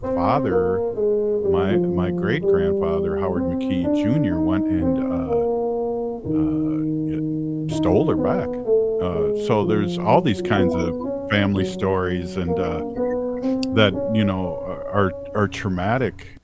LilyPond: \new Staff \with { instrumentName = "tuba" } { \time 4/4 \tempo 4 = 125 c'4 ais4 gis4 g8 f8~ | f4 g2 c'4 | d'4 dis'4 c'4 ais4~ | ais4 dis2. |
dis'4 b4 a4 gis4 | f4 fis4 b4 cis'4 | fis2 ais4 b4 | c'4 cis'2. | }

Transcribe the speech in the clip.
father my my great grandfather Howard McKee Jr. went and uh, uh, stole her back. Uh, so there's all these kinds of family stories and uh, that you know are are traumatic